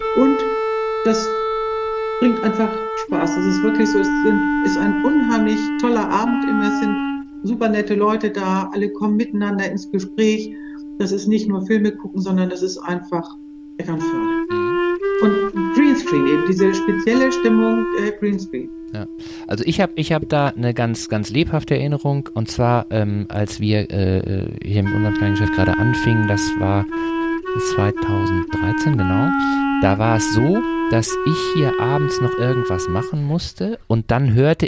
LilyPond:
\new Staff \with { instrumentName = "clarinet" } { \time 4/4 \tempo 4 = 58 a'2. d'4~ | d'2 cis'4 d'4~ | d'1~ | d'4. e'8 f'8 g'8 e'8 f'8 |
e'8 f'4 e'2~ e'8~ | e'1 | dis'2 e'8 fis'8 e'8 dis'8 | cis'4 dis'8 e'8 fis'2 | }